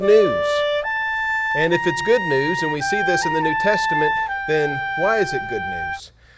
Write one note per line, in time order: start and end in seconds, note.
0.00 0.83 D5
0.83 1.69 A5
1.69 2.76 A#5
2.79 3.21 G5
3.21 3.42 A#5
3.42 4.27 A5
4.27 5.99 G5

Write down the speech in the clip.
news. And if it's good news, and we see this in the New Testament, then why is it good news?